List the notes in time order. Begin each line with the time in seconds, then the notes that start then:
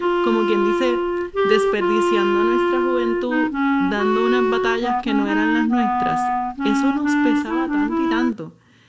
0.00 F4
1.33 G4
1.77 F4
3.27 D#4
3.50 C#4
3.95 F#4
4.79 B3
5.04 C#4
5.25 D#4
5.67 B3
6.55 C#4
7.01 D4
7.46 E4
7.67 D4
7.88 E4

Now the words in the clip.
como quien dice, desperdiciando nuestra juventud, dando unas batallas que no eran las nuestras, eso nos pesaba tanto y tanto,